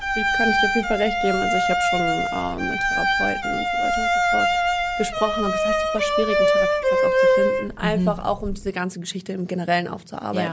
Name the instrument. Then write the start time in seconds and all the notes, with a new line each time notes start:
violin
0.00 G5
0.83 F5
2.57 G5
3.42 F5
5.12 D#5
5.98 D5
6.82 C5